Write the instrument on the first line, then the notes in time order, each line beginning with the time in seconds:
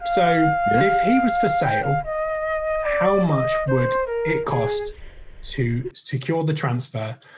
flute
0.00 F5
1.63 G5
1.83 F5
2.03 D#5
2.84 D5
3.26 D#5
3.67 C5
4.06 A#4
4.50 G#4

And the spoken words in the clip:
So yeah. if he was for sale, how much would it cost to secure the transfer